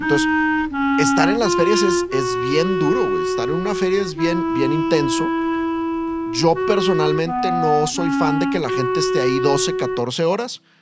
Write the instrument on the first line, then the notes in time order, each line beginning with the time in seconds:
clarinet
0.00 D#4
0.70 C#4
1.40 F4
2.07 F#4
4.15 E4
6.52 F#4
7.22 B3
7.92 C#4
8.64 F#4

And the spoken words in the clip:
Entonces, estar en las ferias es, es bien duro, güey. Estar en una feria es bien, bien intenso. Yo personalmente no soy fan de que la gente esté ahí 12, 14 horas.